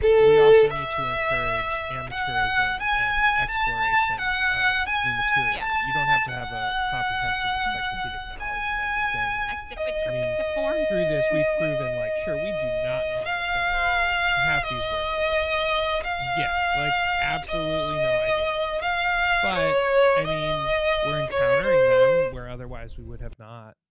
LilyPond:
\new Staff \with { instrumentName = "violin" } { \time 4/4 \tempo 4 = 86 a'4 e''2 fis''4 | gis''4 a''4 fis''4 gis''4 | a''4 fis''2. | gis''2 dis''2~ |
dis''2. f''4~ | f''4 dis''2 f''4~ | f''4 dis''2 f''4 | cis''4 dis''4. cis''8 c''4 | }